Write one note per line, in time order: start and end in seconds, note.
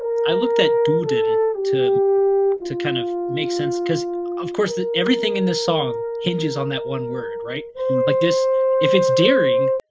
0.00 1.03 A#4
1.03 1.54 A4
1.54 2.58 G4
2.61 4.66 F4
4.66 7.75 A#4
7.75 9.80 C5